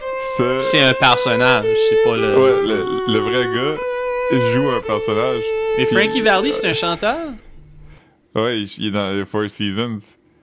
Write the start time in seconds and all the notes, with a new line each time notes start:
0.00 C5
1.08 B4
1.61 A4
2.15 G4
2.71 F#4
3.75 B4
4.83 A4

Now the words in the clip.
ce... c'est un personnage, c'est pas le. Ouais, le, le vrai gars joue un personnage. Mais Puis- Frankie Valli, c'est un chanteur? Ouais, il, il est dans les Four Seasons.